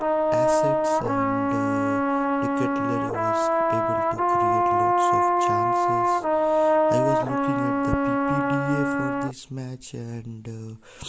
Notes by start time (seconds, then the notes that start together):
0.00 D#4
1.06 C#4
3.14 E4
4.17 F4
6.22 D#4
7.26 C#4